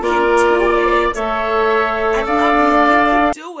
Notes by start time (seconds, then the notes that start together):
0.00 A#3 F4 A#4 D5
0.59 D5
1.13 A3 A4 C#5 E5
2.25 D4 D5 F5